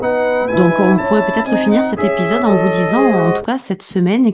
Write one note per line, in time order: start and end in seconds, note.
0.00 0.49 B3
0.00 0.50 D#4
0.00 0.97 B4
0.00 0.47 F#5
0.47 1.49 E4
0.47 0.73 E4
0.47 0.96 G#5
0.73 0.97 D#4
0.97 1.45 C#4
0.97 1.44 C#5
0.97 1.45 A5
1.44 1.94 C4
1.44 1.96 D#4
1.44 1.93 D#5
1.44 1.70 G#5
1.71 1.95 F#5
1.96 2.47 C#4
1.96 2.44 G#4
1.96 2.94 C#5
1.96 2.45 E5
2.44 2.92 F#3
2.44 2.93 A4
2.44 3.43 D#5
2.92 3.41 G#3
2.92 3.17 G#4
2.92 3.43 C5
3.17 3.41 F#4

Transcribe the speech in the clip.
Donc, on pourrait peut-être finir cet épisode en vous disant, en tout cas cette semaine,